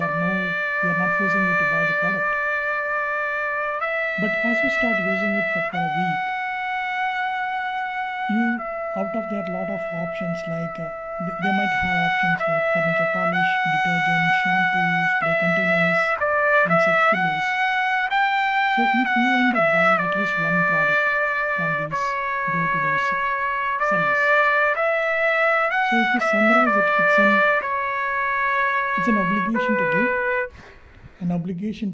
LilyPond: \new Staff \with { instrumentName = "trumpet" } { \time 4/4 \tempo 4 = 63 d''1 | e''2 fis''2~ | fis''4 e''2. | fis''4 e''4 fis''2 |
e''4 d''8 e''8 fis''4 g''4 | fis''8 e''8 d''2 cis''4~ | cis''4 d''4 e''4 fis''8 e''8 | d''4 cis''2 b'4 | }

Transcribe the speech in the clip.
are no we are not forcing you to buy the product. But as you start using it for, for a week, you out of there a lot of options like uh, they might have options like furniture polish, detergent, shampoo, spray containers, insect killers. So you, you end up buying at least one product from these door to door sellers. So if you summarize it, it's an it's an obligation to give an obligation